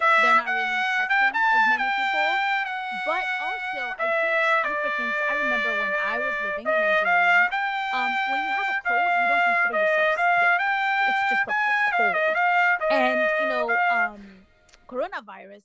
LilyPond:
\new Staff \with { instrumentName = "trumpet" } { \time 4/4 \tempo 4 = 136 e''4 fis''4. g''8 a''4 | g''2 fis''2~ | fis''4 e''4. d''4.~ | d''2. dis''4 |
f''4 g''2. | f''2 dis''4 f''4 | g''2 gis''4 f''8 dis''8 | f''4 dis''2 f''4 | }